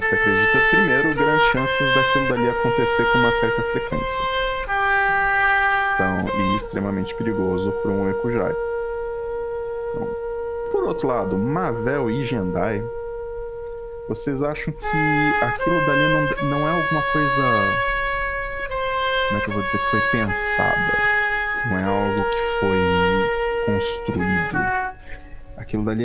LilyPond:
\new Staff \with { instrumentName = "oboe" } { \time 4/4 \tempo 4 = 77 a'4. ais'8 c''4 ais'4~ | ais'4 c''4 g'2 | c''8 ais'2.~ ais'8~ | ais'1~ |
ais'2. gis'4 | c''4 cis''2. | c''4 cis''4 gis'2 | ais'2. gis'8 fis'8 | }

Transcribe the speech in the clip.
você acredita, primeiro, grandes chances daquilo dali acontecer com uma certa frequência. Então, e extremamente perigoso para um Ekujai. Então, por outro lado, Mavel e Jendai, vocês acham que aquilo dali não, não é alguma coisa. Como é que eu vou dizer que foi pensada? Não é algo que foi construído. Aquilo dali